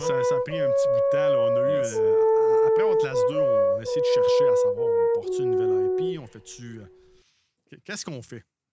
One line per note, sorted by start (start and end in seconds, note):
0.00 0.48 B4
0.49 1.91 C#5
1.91 3.10 A4
3.11 3.32 B4
3.32 3.79 C#5
3.85 4.76 B4
4.76 5.23 A#4
5.23 6.18 F#4